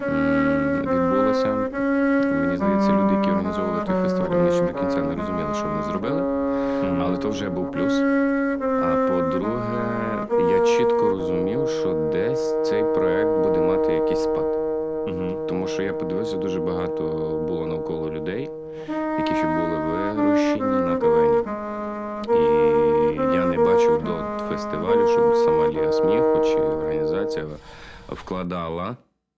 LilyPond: \new Staff \with { instrumentName = "bassoon" } { \time 4/4 \tempo 4 = 70 cis'4 c'4 cis'4 g4 | gis8 fis8 f8 cis8 gis4 cis4~ | cis4 cis'4 c'4 gis4 | ais4 dis2.~ |
dis1~ | dis2 dis'4. d'8 | c'8 ais8 gis4 ais4 c'8 ais8 | gis4 ais4 dis2 | }